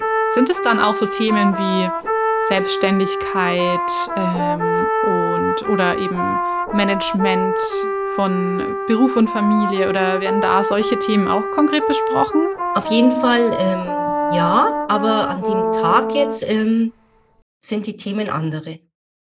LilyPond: \new Staff \with { instrumentName = "trombone" } { \time 4/4 \tempo 4 = 117 a'4 g'4. f'8 e'4 | a'4 g'2 f'4 | e'8 d'8 a'2 g'4 | f'4 e'4 a'4 g'4~ |
g'2 f'4 g'4 | a'4 g'2 a'4 | g'8 f'8 dis'4 e'4 d'4~ | d'4 cis'4 a2 | }